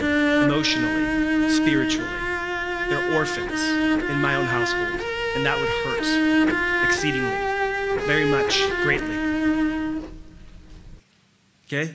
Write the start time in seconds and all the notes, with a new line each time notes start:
0.00 D4
0.50 D#4
1.98 F4
3.49 D#4
4.00 F4
4.99 A#4
5.98 D#4
6.50 F4
6.97 G4
7.98 G#4
8.50 G4
8.70 F4
8.98 D#4